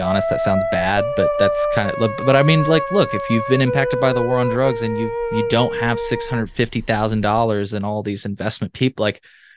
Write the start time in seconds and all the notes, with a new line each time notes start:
0.00 E5
0.94 D5
1.82 C#5
3.64 B4
4.62 A#4